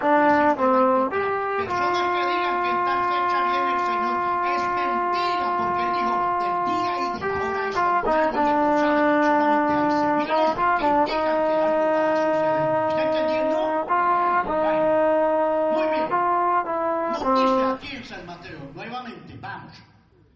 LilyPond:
\new Staff \with { instrumentName = "trombone" } { \time 4/4 \tempo 4 = 108 d'4 c'4 g'4 f'4~ | f'1~ | f'1~ | f'4 g'4 f'8 dis'8 d'4~ |
d'2~ d'8 dis'8 f'8 d'8 | dis'1~ | dis'4 f'4 dis'2~ | dis'4 f'4 e'4 c'4 | }